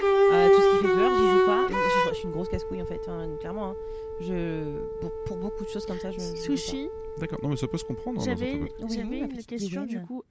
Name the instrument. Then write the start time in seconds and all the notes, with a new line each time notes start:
violin
0.00 G4
0.84 F#4
1.72 B4
2.10 A4